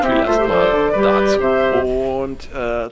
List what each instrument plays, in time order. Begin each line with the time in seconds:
0.00 bassoon C4, oboe G4, flute E5
0.06 clarinet E4
0.25 bassoon A3, clarinet F4, oboe C5
0.39 clarinet G4
0.47 bassoon F3, clarinet A4, flute D5
0.71 bassoon D3
0.91 bassoon G3, clarinet G4, oboe B4
1.38 bassoon C3, oboe C5, flute E5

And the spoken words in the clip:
viel erstmal dazu. Und äh,